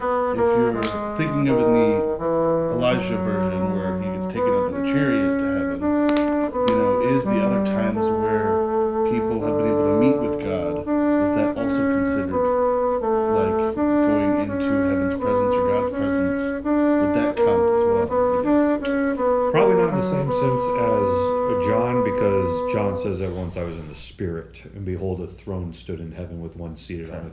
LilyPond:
\new Staff \with { instrumentName = "bassoon" } { \time 4/4 \tempo 4 = 83 b8 ais8 gis4 dis4 e4 | fis2 b8 cis'4. | d'4 b4 g4 a4~ | a4 d2 d'4 |
cis'4 b4 a4 d'4 | cis'4 b4 cis'4 d'4 | ais4 b8 d'8 cis'8 b8 ais8 fis8 | b1 | }